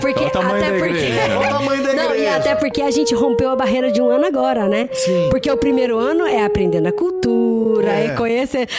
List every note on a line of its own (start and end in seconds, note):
0.00 1.07 C5
1.12 2.16 C#5
2.16 2.70 D#5
2.71 3.49 A#4
3.49 3.76 C5
3.78 4.32 D5
4.33 4.59 D#5
4.59 4.86 C#5
4.88 5.42 C5
5.42 5.95 A#4
5.95 7.02 G#4
7.02 7.56 F#4
7.56 8.10 A#4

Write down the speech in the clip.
porque Qual o tamanho até da porque igreja? Qual o tamanho da Não, e igreja? até porque a gente rompeu a barreira de um ano agora, né? Sim. Porque o primeiro ano é aprendendo a cultura, É. é, conhecer.